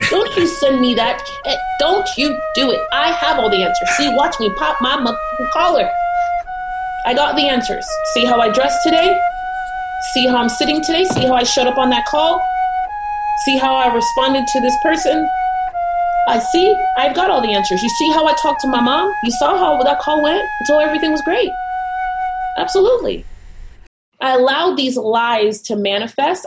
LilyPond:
\new Staff \with { instrumentName = "flute" } { \time 4/4 \tempo 4 = 84 cis''2 fis''4 dis''4 | f''2 cis''4 dis''4 | f''4 fis''2 dis''4 | f''4 fis''2. |
gis''4 fis''4 gis''4 ais''4 | gis''4 fis''4 f''4 fis''4 | gis''4 ais''4 gis''4 fis''4 | gis''2 fis''2 | }